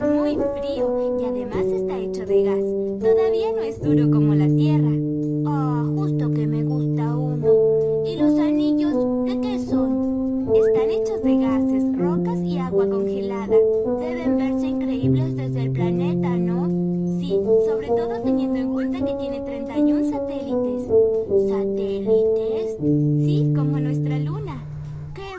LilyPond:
\new Staff \with { instrumentName = "tuba" } { \time 4/4 \tempo 4 = 79 d'8 cis'8 b4 fis4 g4 | a4 d2.~ | d4.~ d16 a4 d'4 b16~ | b8. c'4 a4 c'4 f16~ |
f8. g4 a8 b8 c'4 c16~ | c8. f2 g16 a8 ais8 | c'4 cis'4 d'8 cis'8 b8 a8 | g4 a4 d2 | }